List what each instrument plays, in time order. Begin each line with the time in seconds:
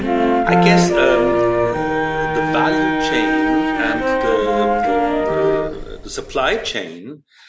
0.00 cello A3, viola C4, saxophone F4, flute F5
0.44 cello F3, viola F4, saxophone A4
0.88 cello A#3, saxophone A#4, flute D5
1.31 cello A#2
1.72 cello D#3, viola D#4, flute G5
3.13 cello D#4
3.75 cello D4
3.99 cello C4, saxophone C5
4.21 cello A#3
4.40 cello G#3, flute F5
4.84 cello A#3, viola D4, saxophone A#4
5.08 flute D#5
5.26 cello D#3, viola G4